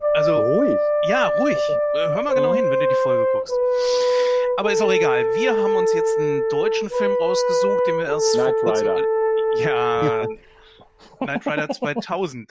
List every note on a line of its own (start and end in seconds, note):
0.00 2.29 D5
2.29 3.44 C5
3.48 4.62 B4
4.62 6.90 A4
6.90 8.05 B4
8.08 10.38 A4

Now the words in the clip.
Also, Ruhig. ja, ruhig. Äh, Hör mal genau Mhm. hin, wenn du die Folge guckst. Aber ist auch egal. Wir haben uns jetzt einen deutschen Film rausgesucht, den wir erst kurzem... Rider. Ja, Knight Rider 2000.